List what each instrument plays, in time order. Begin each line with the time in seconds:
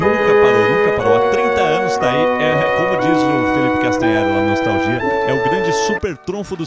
0.00 tuba G#3, trombone G#4, horn B4, trumpet D#5
0.99 tuba A#3, trombone F#4, horn C#5, trumpet F#5
2.00 tuba B3, horn B4, trumpet D#5
2.51 tuba C#4
2.98 tuba D#4, trumpet F#5
3.99 tuba E4, trombone E4, trumpet G5
4.99 tuba C#4, horn A4, trumpet A5